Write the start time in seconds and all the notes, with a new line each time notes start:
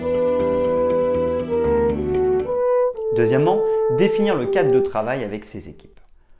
0.00 B4
1.48 A#4
1.95 F#4
2.45 B4
2.94 A4
4.43 G4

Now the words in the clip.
Deuxièmement, définir le cadre de travail avec ses équipes.